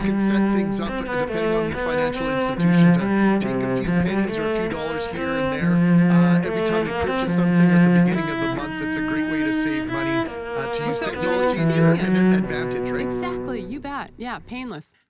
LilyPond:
\new Staff \with { instrumentName = "cello" } { \time 4/4 \tempo 4 = 140 g2 c'8 b8 a4 | b4 c'4 f4 g4 | c4 f8 g8 a4 ais4 | c'4 f2 a4 |
ais8 c'8 f2 e'4 | dis'2. e'4 | ais2 b4 e4 | fis4 b,2. | }